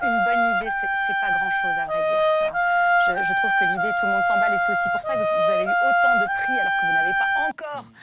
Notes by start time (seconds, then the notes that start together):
0.00 F5
0.64 G5
1.87 D#5
2.52 F5
3.14 G5
3.76 F5
5.03 D#5
5.65 F5
6.27 G5